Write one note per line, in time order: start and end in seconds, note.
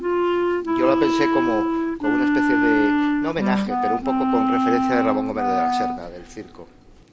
0.00 0.63 F4
0.63 1.96 E4
2.00 3.33 D4
3.34 3.66 G3
3.66 3.99 B3
4.01 5.32 C4
5.32 5.99 B3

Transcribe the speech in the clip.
yo la pensé como, como una especie de, no homenaje, pero un poco con referencia de Ramón Gómez de la Serna, del circo.